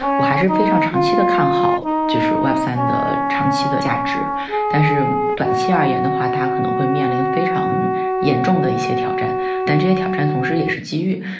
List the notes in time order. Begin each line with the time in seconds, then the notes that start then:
0.00 C#4
0.46 D#4
0.90 F4
1.80 D#4
2.71 C#4
4.48 G#4
5.38 F#4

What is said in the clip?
我还是非常长期的看好就是 Web 三的长期的价值，但是短期而言的话，它可能会面临非常严重的一些挑战。但这些挑战同时也是机遇，